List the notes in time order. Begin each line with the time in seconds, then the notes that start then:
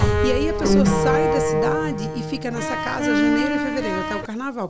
0.00 G#3
0.66 G3
0.86 D#3
2.57 D#4
2.98 D4
3.81 D#4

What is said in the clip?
E aí a pessoa sai da cidade e fica nessa casa janeiro e fevereiro, até o carnaval,